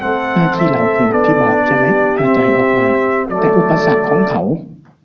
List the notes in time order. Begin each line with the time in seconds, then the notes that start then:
0.00 A3 C4 A4 F#5
0.58 E5
1.11 B3 D4 D5
1.65 G4
2.17 C4 E5
3.29 F#3 A3 A4 D5